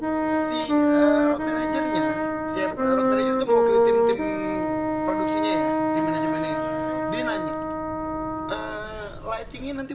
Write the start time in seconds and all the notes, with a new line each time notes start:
0.00 D#4
0.68 D4
1.37 D#4
2.76 C4
3.46 A#3
4.17 D#4